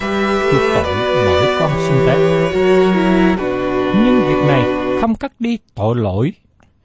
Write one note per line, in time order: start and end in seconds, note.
0.00 0.41 G3
0.00 0.83 G4
0.00 2.53 B4
0.00 0.84 E5
0.42 0.84 A3
0.83 1.68 B3
0.83 1.67 F#4
0.83 1.67 D5
1.67 2.52 E3
1.67 2.49 G4
1.67 3.36 C#5
2.49 3.37 F#3
2.49 2.92 F#4
2.49 3.37 A#4
2.94 3.36 E4
3.37 5.04 B2
3.37 5.04 D4
3.37 5.04 F#4
3.37 5.04 B4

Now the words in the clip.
chuộc tội bởi con sinh tế. Nhưng việc này không cắt đi tội lỗi.